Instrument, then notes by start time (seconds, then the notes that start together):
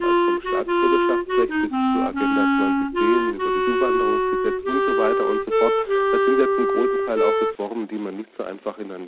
clarinet
0.00 F4
0.42 F#4
0.65 F4
1.26 F#4
1.47 D#4
1.69 C4
2.13 C#4
2.92 F4
3.36 F#4
4.62 G4
5.47 A4
5.86 G4
7.12 A4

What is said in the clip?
Also vom Staatsbürgerschaftsrecht bis zur Agenda 2010 über das Zuwanderungsgesetz und so weiter und so fort. Das sind ja zum großen Teil auch Reformen, die man nicht so einfach in ein